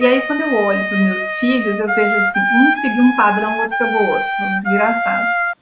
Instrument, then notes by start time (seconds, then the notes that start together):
trumpet
0.00 D#5
1.87 F5
2.33 G5
2.75 G#5
3.70 G5
4.64 F5